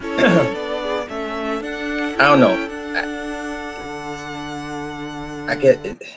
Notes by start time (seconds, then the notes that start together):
0.00 C#4 E4 A4 C#5
0.51 B3 D4 D5
0.81 G#4
1.07 A3 C#4 A4 E5
1.60 D4 F#5
2.15 C#4 E4 G5
2.68 D4 F#5
3.82 D3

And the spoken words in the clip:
I don't know. I, I get.